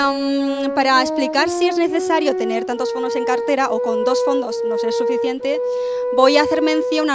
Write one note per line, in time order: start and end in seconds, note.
0.01 0.90 C#4
0.92 1.36 D#4
1.36 1.80 F4
1.80 2.68 F#4
2.68 3.58 A#4
3.59 4.47 B4
4.47 5.36 A#4
5.39 7.13 B4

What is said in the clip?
um, para explicar si es necesario tener tantos fondos en cartera o con dos fondos no es suficiente, voy a hacer mención a